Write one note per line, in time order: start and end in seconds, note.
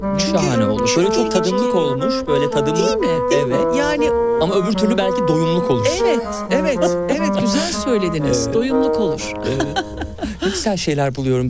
0.00 0.50 G3
0.52 0.74 C4
0.74 0.99 B3
1.01 1.48 A3
1.48 1.98 B3
1.98 2.23 C4
2.26 2.50 B3
2.50 2.98 A3
2.98 3.48 B3
3.49 3.96 E3
3.96 4.46 A#3
4.47 4.72 G#3
4.73 4.98 F#3
4.98 5.97 B3
5.97 6.22 A#3
6.23 6.48 G#3
6.48 6.73 F#3
6.74 7.16 F3
7.16 7.66 G3
7.71 8.17 G#3
8.17 8.67 C#3
8.68 9.17 D#3
9.17 10.16 G#2